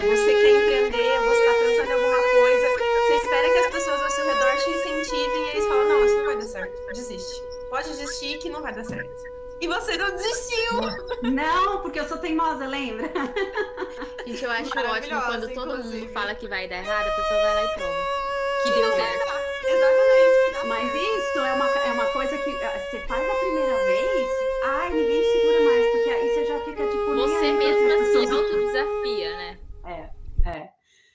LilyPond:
\new Staff \with { instrumentName = "violin" } { \time 4/4 \tempo 4 = 65 gis'4 ais'4 b'4 ais'8 b'8 | cis''4. b'8 gis'4 b'4~ | b'1~ | b'1~ |
b'2~ b'16 dis''4 cis''8.~ | cis''4~ cis''16 c''4 cis''4.~ cis''16~ | cis''4 c''2 ais'4~ | ais'4 gis'2. | }